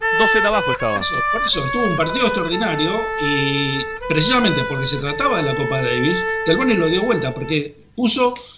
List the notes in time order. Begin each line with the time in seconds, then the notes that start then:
0.00 A4
0.52 B4
0.78 C#5
1.00 D5
1.51 C#5
2.01 B4
2.51 A4
4.00 B4
5.05 A4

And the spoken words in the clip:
2 Z abajo estaba. Por eso, por eso, estuvo un partido extraordinario y precisamente porque se trataba de la Copa Davis, Del Bonis lo dio vuelta, porque puso